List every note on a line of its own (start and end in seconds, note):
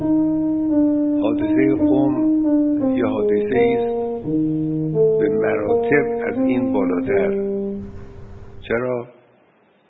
0.00 0.69 D#4
0.69 1.39 D4
1.40 1.75 D#4
1.78 2.12 D4
2.12 2.44 D#4
2.44 2.79 D4
2.80 3.15 C4
3.15 3.50 G#3
3.52 4.23 A#3
4.24 4.93 D#3
4.93 5.63 A3
5.65 6.35 A#3
6.35 7.06 C4
7.06 7.76 G3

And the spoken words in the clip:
حادثه قوم یا حادثه است به مراتب از این بالاتر. چرا؟